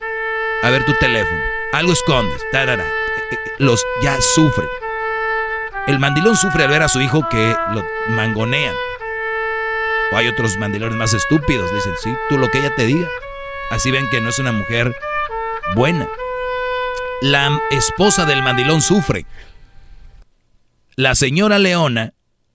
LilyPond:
\new Staff \with { instrumentName = "oboe" } { \time 4/4 \tempo 4 = 100 a'2. b'4 | a'2 b'2 | a'4. g'8 fis'2 | e'4 a'4 b'4 a'4~ |
a'2 cis''4 b'4 | a'4. b'8 cis''2~ | cis''4 d''8 a'8 d''16 a'8. b'4~ | b'4 a'4 g'2 | }